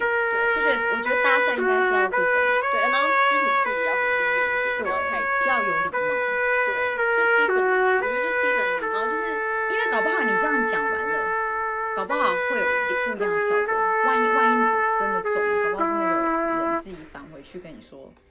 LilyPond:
\new Staff \with { instrumentName = "trumpet" } { \time 4/4 \tempo 4 = 114 ais'2 b'4 fis'4 | b'4 cis''2 b'4~ | b'4~ b'16 cis''2 b'8.~ | b'4~ b'16 ais'4 fis'4 b'8.~ |
b'8. a'2.~ a'16~ | a'2. b'4~ | b'4 gis'4 a'2~ | a'4 gis'4 e'2 | }